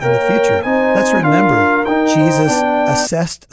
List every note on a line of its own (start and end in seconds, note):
0.00 0.64 A#3
0.00 0.62 A#4
0.00 0.62 C#5
0.00 0.61 G5
0.62 1.23 C4
0.62 1.22 D#4
0.62 1.23 C5
0.62 1.23 G#5
1.22 1.84 D4
1.22 1.84 F4
1.22 2.15 A#4
1.22 1.84 F5
1.85 2.48 D#4
1.85 2.46 D#4
1.85 3.07 G5
2.17 2.46 C5
2.46 3.07 B3
2.46 3.07 D4
2.46 3.07 D5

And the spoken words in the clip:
and the future. Let's remember Jesus assessed